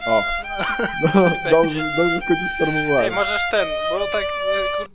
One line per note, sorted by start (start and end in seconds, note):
0.00 0.43 F5
0.43 1.75 G5
1.77 2.20 F5
2.20 3.08 G5
3.09 3.53 F5
3.54 3.97 D#5
3.97 4.85 D5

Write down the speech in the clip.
o. No, będzie. dobrze, dobrze w końcu sformułowałem. Ej, możesz ten, bo tak y,